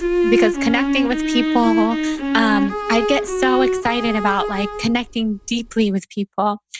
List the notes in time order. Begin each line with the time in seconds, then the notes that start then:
0.00 F4
0.54 C#4
1.10 D#4
1.62 E4
1.89 D#4
2.18 C#4
2.69 G#4
3.27 F#4
3.83 G#4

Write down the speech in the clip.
because connecting with people, um, I get so excited about like connecting deeply with people